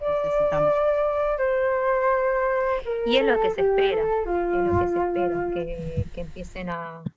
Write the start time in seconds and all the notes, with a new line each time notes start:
0.00 D5
1.38 C5
2.85 A#4
3.19 A4
3.56 G4
3.91 A4
4.26 F4